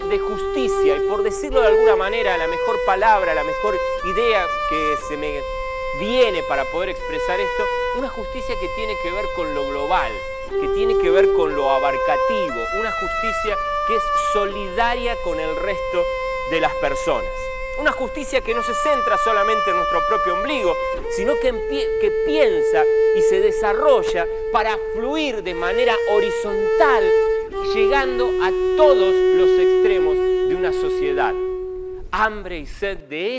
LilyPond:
\new Staff \with { instrumentName = "viola" } { \time 4/4 \tempo 4 = 60 g'4. a'8 b'4 c''4 | d''4 c''2 b'4 | c''2~ c''8 g'4 c''8~ | c''8 e''4 d''4 c''4.~ |
c''2~ c''8 d''4.~ | d''8 c''8 ais'8 a'2~ a'8~ | a'4. ais'4 a'4 g'8 | fis'1 | }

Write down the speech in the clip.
de justicia, y por decirlo de alguna manera, la mejor palabra, la mejor idea que se me viene para poder expresar esto, una justicia que tiene que ver con lo global, que tiene que ver con lo abarcativo, una justicia que es solidaria con el resto de las personas. Una justicia que no se centra solamente en nuestro propio ombligo, sino que, que, piensa y se desarrolla para fluir de manera horizontal, llegando a todos los extremos de una sociedad. Hambre y sed de